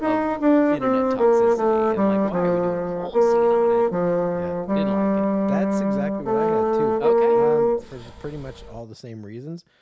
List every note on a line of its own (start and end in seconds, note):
0.00 0.39 D#4
0.40 0.79 D4
0.79 1.17 C4
1.17 1.56 A#3
1.56 1.95 A3
1.95 2.31 G3
2.31 3.09 F3
3.12 3.90 A#3
3.90 4.66 F3
4.66 6.22 G3
6.24 7.01 A3
7.01 7.79 A#3